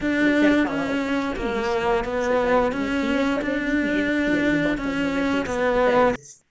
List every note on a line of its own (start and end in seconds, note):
0.00 0.67 D4
0.67 1.35 C#4
1.36 2.04 A#3
2.04 2.72 B3
2.72 3.40 C#4
3.41 4.77 D4
4.77 5.45 C#4
5.46 6.14 B3